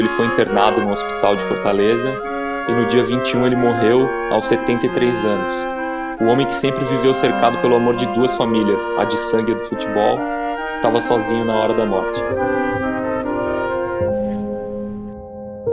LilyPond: <<
  \new Staff \with { instrumentName = "flute" } { \time 4/4 \tempo 4 = 136 cis''4 fis''4 f''4 dis''4~ | dis''4 f''2 e''4 | f''4 g''2 gis''4 | g''2 f''4 e''4 |
f''4 gis''4 f''4 d''4~ | d''2 dis''4 f''4 | g''2 f''8 dis''8 d''4 | g''4 dis''4 d''4 c''4 | }
  \new Staff \with { instrumentName = "oboe" } { \time 4/4 gis'4 ais'8 c''8 cis''2 | c''4 cis''2 c''8 ais'8 | gis'4 cis''4 c''2~ | c''2 gis'8 ais'8 c''4~ |
c''2. ais'4~ | ais'2 a'4 ais'4~ | ais'4 c''2 ais'8 gis'8 | g'4. a'8 ais'2 | }
  \new Staff \with { instrumentName = "clarinet" } { \time 4/4 f'4 fis'4 gis'4 ais'4 | gis'2 g'2 | f'2 e'4 f'4~ | f'4 e'4 f'4 g'4 |
c'4 f'2.~ | f'2 dis'4 d'4 | dis'2 f'2 | d'4 dis'4 f'2 | }
  \new Staff \with { instrumentName = "bassoon" } { \time 4/4 cis'8 c'8 ais4 gis4 fis4 | gis4 cis'4 ais4 c'4 | cis'8 c'8 ais4 c'4 f4 | c'2 cis'4 c'8 ais8 |
gis8 g8 f4 g8 gis8 ais4~ | ais2 c'4 d'4 | dis'8 d'8 c'8 ais8 a4 ais4 | b4 c'4 d'8 dis'8 f'4 | }
>>